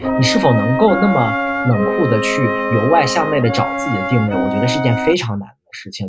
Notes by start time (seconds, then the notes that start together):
0.00 C4 D#4 G#4 D#5
0.87 C#4 F5
1.72 G#3 C4 D#5
3.43 C#4 F5
4.29 C4 D#4 F#5